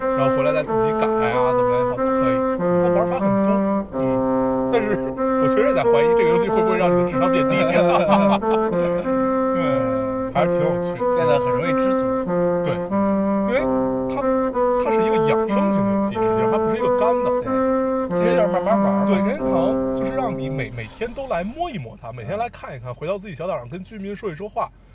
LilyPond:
\new Staff \with { instrumentName = "bassoon" } { \time 4/4 \tempo 4 = 93 c'4 a4 b4 c'4 | f4 g4 c2 | c'4 ais4 a8 f8 c'4 | f8 g8 a8 f8 c'2 |
f4 b4 c'4 f4 | g4 c4 c'8 b8 a4 | g4 a4 b4 c'4 | f4 g4 c2 | }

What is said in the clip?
然后回来再自己改啊，怎么样也好，都可以。它玩法很多，嗯，但是我确实也在怀疑这个游戏会不会让你的智商变低。对，嗯还是挺有趣的，变得很容易知足。对，嗯，因为它它是一个养生型游戏，实际上它不是一个干的。对，其实就是慢慢玩嘛。对，任天堂就是让你每每天都来摸一摸它，每天来看一看，回到自己小岛上跟居民说一说话，